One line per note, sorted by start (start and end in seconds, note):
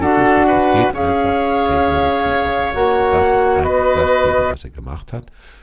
0.00 0.91 D4
0.00 0.92 F#4
0.00 0.45 A4
0.00 0.92 F#5
0.47 0.93 B4
0.92 2.74 C#4
0.92 2.73 G#4
0.92 3.63 C#5
0.92 2.74 F5
2.73 3.62 A#3
2.73 4.54 F#4
2.73 3.63 F#5
3.62 4.53 B3
3.62 4.54 B4
3.62 4.54 D#5